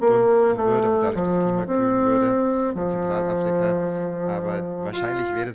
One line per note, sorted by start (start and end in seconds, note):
0.00 0.55 A#3
0.56 1.11 A3
1.15 1.66 F3
1.66 2.74 C4
2.74 4.91 F3
4.91 5.45 F4